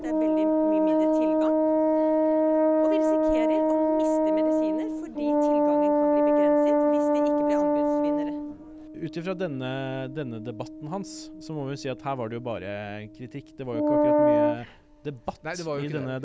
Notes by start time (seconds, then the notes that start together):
0.00 D#4
5.15 D4
8.58 D#4
13.72 D4